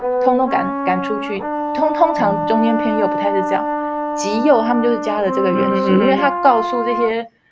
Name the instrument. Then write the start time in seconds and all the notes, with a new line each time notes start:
trombone
0.00 B3
0.44 C#4
1.41 D4
5.25 C4
6.15 F4